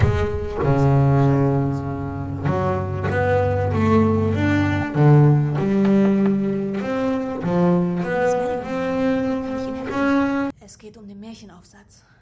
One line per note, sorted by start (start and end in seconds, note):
0.00 0.58 G#3
0.63 2.45 C#3
2.45 3.07 F#3
3.10 3.72 B3
3.73 4.34 A3
4.34 4.95 D4
4.95 5.56 D3
5.58 6.80 G3
6.80 7.42 C4
7.43 8.03 F3
8.03 8.64 B3
8.64 9.87 C4
9.89 10.50 C#4